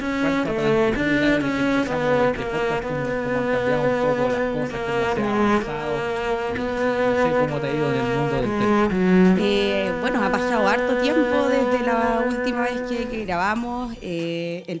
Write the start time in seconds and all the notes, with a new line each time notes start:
0.00 C#4
0.46 A3
0.95 D4
1.41 C#4
1.86 B3
2.36 A#3
2.82 B3
4.70 A#3
5.16 G#3
5.61 A#3
6.57 B3
7.49 A#3
8.43 G#3
8.90 F#3
9.38 B3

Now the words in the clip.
cuánto ha transcurrido ya desde que empezamos este podcast, cómo, cómo han cambiado un poco las cosas, cómo se ha avanzado y, y no sé cómo te ha ido en el mundo del trail. Eh, bueno, ha pasado harto tiempo desde la última vez que, que grabamos eh, el